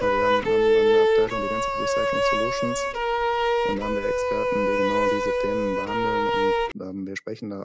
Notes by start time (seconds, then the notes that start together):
0.00 B4
0.44 A4
1.30 C#5
2.93 A#4
3.80 B4
5.86 A#4